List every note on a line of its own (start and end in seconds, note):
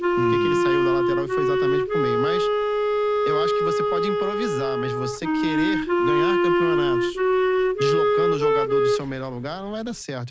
0.00 1.25 F4
1.25 1.87 F#4
1.87 5.18 G#4
5.21 5.84 D#4
5.86 7.12 F4
7.14 7.74 F#4
7.74 8.37 G#4
8.38 8.67 A4
8.67 8.99 G#4